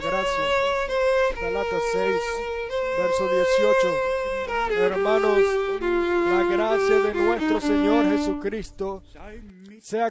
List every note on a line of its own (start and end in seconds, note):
0.00 0.88 C#5
0.88 1.32 C5
1.35 2.69 A#4
2.69 4.47 C5
4.47 4.69 A#4
4.69 4.92 G#4
4.93 5.81 G4
5.81 6.68 F4
6.68 7.13 G4
7.13 7.36 F4
7.38 7.60 D#4
7.61 8.50 D4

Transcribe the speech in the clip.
gracia. Galater 6, Galatas 6, 18, verso 18. die Gnade Hermanos, la gracia de nuestro Señor Jesucristo sea